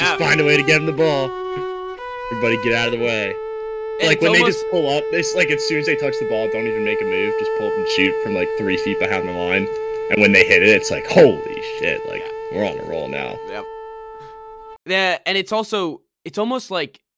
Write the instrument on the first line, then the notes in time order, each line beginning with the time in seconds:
violin
0.00 G4
0.99 F#4
1.97 B4
2.96 A4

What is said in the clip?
just find a way to get him the ball. Everybody get out of the way. And like when they just pull up, it's like as soon as they touch the ball, don't even make a move, just pull up and shoot from like three feet behind the line. And when they hit it, it's like, holy shit! Like Yeah. we're on a roll now. Yep. Yeah, and it's also it's almost like